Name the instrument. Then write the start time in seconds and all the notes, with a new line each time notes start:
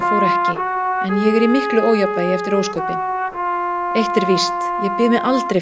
trombone
0.00 F4
0.56 F#4
1.08 G#4
2.76 F#4
3.32 F4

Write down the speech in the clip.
fór ekki, en ég er í miklu ójabægi eftir ósköpin. Eitt er víst, ég byrð mig aldrei